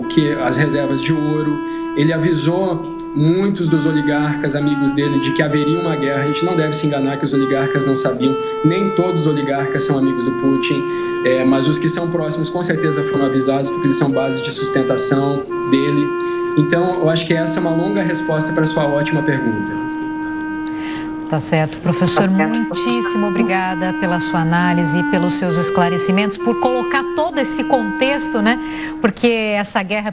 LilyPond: \new Staff \with { instrumentName = "clarinet" } { \time 4/4 \tempo 4 = 66 e'1 | d'4 cis'8 e'8 a'2 | g'4 a'4. g'8 f'4~ | f'2 g'4 f'8 ais'8 |
g'4 f'2 dis'4~ | dis'1 | f'8 dis'8 f'4 dis'4 d'4 | g'4 f'4 dis'2 | }